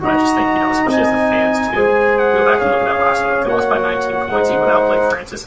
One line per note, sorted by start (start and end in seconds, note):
0.00 0.86 D#4
0.00 0.86 F#4
0.00 1.74 D#5
0.00 0.90 A#5
0.86 1.71 C4
0.86 1.73 D#4
0.86 2.18 G#5
1.75 2.60 G#3
1.75 3.46 G#4
1.75 2.58 C5
2.18 2.59 F#5
2.58 3.46 C#4
2.58 4.29 C#5
2.58 3.45 F5
3.46 4.29 A#3
3.46 4.31 F#4
3.46 5.15 F#5
4.29 5.14 G#3
4.29 5.15 D#4
4.29 5.15 C5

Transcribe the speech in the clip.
But I just think you know, especially as the fans too, you go back and look at that last one. Like they lost by 19 points, even without Blake Francis.